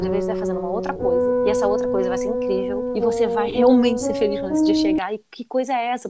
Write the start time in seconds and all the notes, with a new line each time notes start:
0.00 F#3
1.00 B3
2.99 A#3
3.54 B3
4.00 C#4
4.49 D#4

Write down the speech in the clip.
deveria estar fazendo uma outra coisa e essa outra coisa vai ser incrível e você vai realmente ser feliz quando esse dia chegar e que coisa é essa?